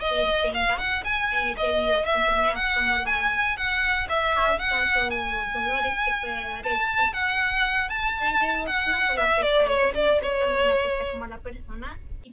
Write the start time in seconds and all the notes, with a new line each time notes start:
0.00 D#5
0.54 F5
0.78 F#5
1.04 G#5
1.57 D#5
2.05 E5
2.55 F#5
3.06 G#5
3.56 F#5
4.09 E5
4.59 F#5
5.10 G#5
6.63 A5
7.13 F#5
7.89 A5
8.66 F#5
9.17 E5
9.42 D5
9.67 C#5
9.94 D5
10.22 C#5